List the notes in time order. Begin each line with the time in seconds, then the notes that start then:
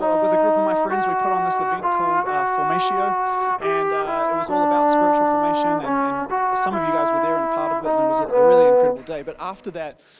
0.00 D#4
0.90 F#4
1.83 F4
2.25 F#4
3.60 G4
4.06 E4
4.48 D4
5.84 C#4
6.30 F#4
6.72 E4
7.83 D#4
8.28 B3